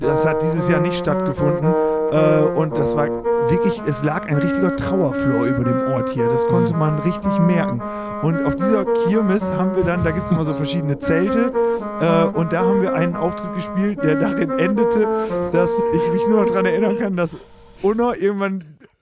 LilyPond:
\new Staff \with { instrumentName = "bassoon" } { \time 4/4 \tempo 4 = 112 dis4 f4 fis8 f8 dis4 | f4 ais,4 ais4 gis4 | cis'4 cis8 cis'4 c'4 ais8~ | ais8 gis4 g4 gis4 cis'8 |
c'8 ais8 gis8 fis4 gis4 cis8~ | cis8 cis'8 c'8 ais8 gis8 g8 gis8 ais8 | c'8 gis4. cis'4 c'8 ais8 | a8 f8 ais2. | }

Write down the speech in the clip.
Das hat dieses Jahr nicht stattgefunden. Äh, und das war wirklich, es lag ein richtiger Trauerflor über dem Ort hier. Das konnte Mhm. man richtig merken. Und auf dieser Kirmes haben wir dann, da gibt es immer so verschiedene Zelte. Äh, und da haben wir einen Auftritt gespielt, der darin endete, dass ich mich nur noch daran erinnern kann, dass Unna irgendwann